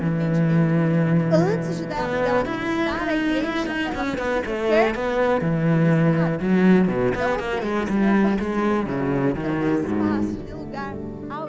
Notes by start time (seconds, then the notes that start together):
0.00 E3
1.96 B3
2.45 E4
2.97 D#4
3.44 E4
3.66 D#4
3.94 C#4
4.18 B3
4.45 A3
4.94 B3
5.41 E3
6.39 F#3
6.88 B2
7.14 B3
7.39 A#3
7.62 G#3
7.89 G3
8.39 G#3
8.86 C#3
9.35 D#3
9.85 G#2